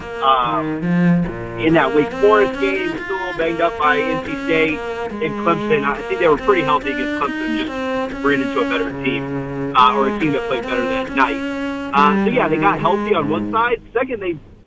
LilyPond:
\new Staff \with { instrumentName = "cello" } { \time 4/4 \tempo 4 = 141 ais4 dis4 f4 ais,4 | ais4 c'4 cis'8 dis'8 f'4 | ais4 c'4 cis'4 ais4 | gis2 ais4 c'4 |
d'4 dis'4 c'4 cis'4~ | cis'4 cis2 gis4 | ais4 c'4 cis'2 | g4 dis4 gis4 gis,4 | }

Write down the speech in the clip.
um, in that Wake Forest game. Still a little banged up by NC State and Clemson. I think they were pretty healthy against Clemson. Just ran into a better team uh, or a team that played better that night. Uh, so yeah, they got healthy on one side. Second, they